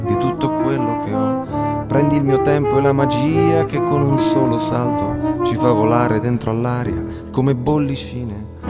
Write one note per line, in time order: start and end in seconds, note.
0.00 0.35 F4
0.35 0.72 D#4
0.72 1.08 D4
1.08 1.45 C4
1.48 1.85 D4
1.86 2.23 D#4
2.23 2.58 G4
2.58 2.93 G#4
2.93 3.30 D4
3.31 3.68 G4
3.71 4.05 F4
4.05 4.79 D#4
4.79 5.16 D4
5.18 5.36 D#4
5.36 5.54 F4
5.54 6.28 D#4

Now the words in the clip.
di tutto quello che ho. Prendi il mio tempo e la magia che con un solo salto ci fa volare dentro all'aria come bollicine.